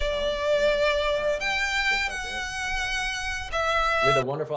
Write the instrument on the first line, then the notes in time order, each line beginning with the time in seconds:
violin
0.00 D5
1.40 G5
2.09 F#5
3.52 E5